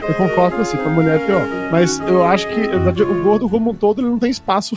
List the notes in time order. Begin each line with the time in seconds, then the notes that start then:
0.00 G#3 G#4 C5 D#5
0.22 F#4 A#4
0.48 C#4 F4 G#4 F5
0.75 C4 D#4
0.98 A#3 C#4 A#4
1.24 G#3
1.50 F#3 D#5
1.73 D#3 F#4 F5
1.82 F#5
1.99 G#3 G#4 D#5
2.22 F#3
2.46 G#3 C4
2.71 F#2 F#4
2.94 C#3 G#3 F4 C#5